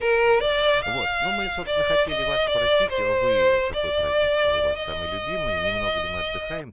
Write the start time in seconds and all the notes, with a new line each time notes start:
0.00 A#4
0.40 D5
0.81 F5
1.66 D5
2.08 D#5
2.47 D5
2.89 C5
3.73 D5
4.75 D#5